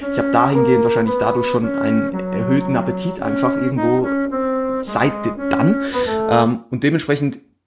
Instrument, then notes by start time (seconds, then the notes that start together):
bassoon
0.00 C#4
0.53 A#3
1.04 B3
1.61 C#4
2.12 F#3
3.18 C#4
3.76 D#4
4.01 C#4
4.30 C4
4.86 G#3
5.36 C#4
5.92 B3
6.05 A3